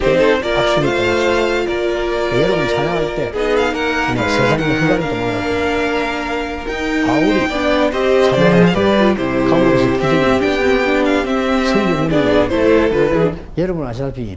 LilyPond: <<
  \new Staff \with { instrumentName = "violin" } { \time 4/4 \tempo 4 = 144 c''4 d''4 f''2 | d''1 | dis''8 f''8 fis''4 f''4 fis''4 | f''1 |
g''2. dis''4 | d''8 dis''16 f''16 d''4 c''2 | e''4 g''4. f''8 e''4~ | e''4 d''4 c''4 b'4 | }
  \new Staff \with { instrumentName = "violin" } { \time 4/4 g'8 a'8 ais'4 c''2 | ais'1 | gis'4 ais'4 b'4 ais'4~ | ais'1~ |
ais'4. c''8 d''4 c''4~ | c''4 b'4 g'2~ | g'1~ | g'4 gis'4 a'4. gis'8 | }
  \new Staff \with { instrumentName = "viola" } { \time 4/4 dis'4 f'2.~ | f'1 | dis'1 | d'1 |
dis'2 d'4 g'4 | gis'4 g'8 f'8 e'2 | c'4 d'8 c'8 d'4 c'4~ | c'4 d'4 e'4 f'8 e'16 d'16 | }
  \new Staff \with { instrumentName = "cello" } { \time 4/4 c'4 ais4 a2 | ais1 | b4 ais4 gis4 dis4 | ais1 |
dis'2 b4 c'4 | f4 g4 c2 | c'4 b2 c'4~ | c'4 b4 a4 d8 e8 | }
>>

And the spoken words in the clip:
때 악신이 떠났어요. 그러니까 여러분이 찬양할 때 정말 세상에 있는 흑암이 도망갈 겁니다. 바울이 찬양할 때 감옥에서 기적이 일어났어요. 성경문이 열린 겁니다. 여러분 아시다시피